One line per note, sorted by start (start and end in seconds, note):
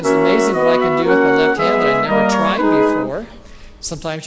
0.00 0.53 A#3
0.00 0.51 C#4
0.00 1.55 F#4
0.00 0.53 E5
0.52 1.03 B3
0.52 0.78 D#5
0.80 1.05 E5
1.03 1.54 A#3
1.03 1.55 C#4
1.03 1.58 F#5
1.55 2.07 G#3
1.55 2.08 B3
1.55 2.04 G#4
1.55 2.07 E5
2.04 2.58 G3
2.04 2.58 A#3
2.04 2.55 A#4
2.04 2.32 D#5
2.32 2.57 C#5
2.57 3.09 G#3
2.57 3.09 D#4
2.57 3.10 G#4
2.57 3.08 B4